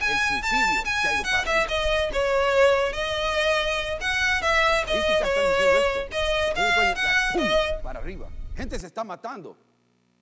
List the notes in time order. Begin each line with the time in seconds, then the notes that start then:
0.00 G#5
0.42 A5
0.85 G#5
1.24 F#5
1.46 E5
1.68 D#5
2.12 C#5
2.92 D#5
4.00 F#5
4.42 E5
4.87 D#5
5.23 C#5
6.11 D#5
6.55 F5
6.95 F#5
7.37 D#5